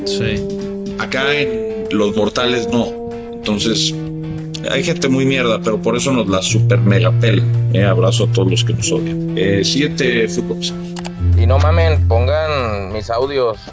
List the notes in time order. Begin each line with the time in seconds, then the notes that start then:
0.00 G3
1.18 A3
2.38 A#3
3.56 D#3
4.73 F3
6.49 A#2
8.83 E3
10.01 F3
11.17 F2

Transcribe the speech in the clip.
Sí. Acá en los mortales no. Entonces, hay gente muy mierda, pero por eso nos la super mega pelan. Eh, abrazo a todos los que nos odian. Eh, siguiente fútbol. Y no mamen, pongan mis audios.